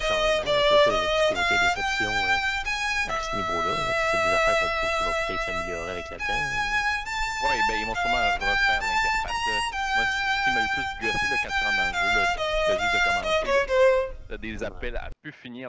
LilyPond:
\new Staff \with { instrumentName = "violin" } { \time 4/4 \tempo 4 = 136 dis''4 d''4 dis''4 f''4 | g''2 gis''4 e''4~ | e''1~ | e''2 gis''2 |
a''2 f''4 g''4 | a''4 ais''4 g''2~ | g''4 gis''4 g''4 f''4 | dis''4 f''4 dis''8 cis''8 c''4 | }